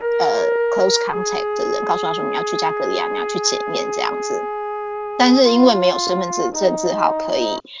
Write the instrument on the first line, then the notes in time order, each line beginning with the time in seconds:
trombone
0.00 A#4
1.11 G#4
5.44 F4
6.53 D#4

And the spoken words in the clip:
呃 close contact 的人，告诉他说你要去加格里亚，你要去检验这样子。但是因为没有身份证证字号可以